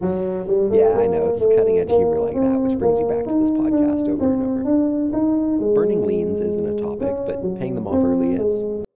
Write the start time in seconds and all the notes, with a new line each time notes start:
0.01 F#3
0.47 G3
0.70 A3
0.94 A#3
1.39 A3
1.88 A#3
2.34 C4
2.81 A#3
3.26 D#4
3.71 D4
4.20 C4
4.64 D4
5.12 D#4
5.59 G#3
7.00 C#4
7.42 F#3
7.91 C4
8.37 G#3